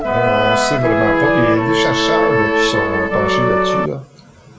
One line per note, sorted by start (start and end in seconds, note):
0.00 0.81 G#3
0.00 0.80 B3
0.00 0.81 B4
0.00 1.15 E5
0.80 1.58 E3
0.80 3.11 E4
0.80 1.57 G#4
1.19 1.55 D5
1.55 2.71 A3
1.55 3.86 A4
1.55 3.09 C#5
2.71 3.10 G#3
3.09 3.86 F#3
3.09 3.86 F#4
3.09 3.86 D5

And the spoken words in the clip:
On, on sait vraiment pas. Mais il y a des chercheurs là, qui sont penchés là-dessus. Là.